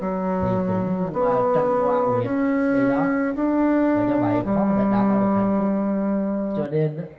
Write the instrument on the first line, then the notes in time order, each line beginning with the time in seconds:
bassoon
0.00 F#3
1.12 B3
2.23 C#4
3.35 D4
4.44 G3